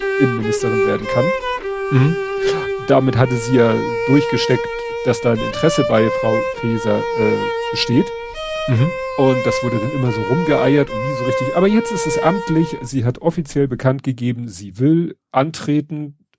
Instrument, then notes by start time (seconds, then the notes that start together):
violin
0.00 G4
0.42 G#4
0.59 G4
1.03 C5
1.40 B4
1.61 G4
3.22 A#4
5.35 C5
5.52 D5
5.95 C5
6.54 A#4
8.34 D#5
8.76 C5
10.04 A#4
10.88 C5
11.67 A#4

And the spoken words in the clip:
Innenministerin werden kann. Mhm. Damit hatte sie ja durchgesteckt, dass da ein Interesse bei Frau Faeser äh, besteht. Mhm. Und das wurde dann immer so rumgeeiert und nie so richtig. Aber jetzt ist es amtlich. Sie hat offiziell bekannt gegeben, sie will antreten,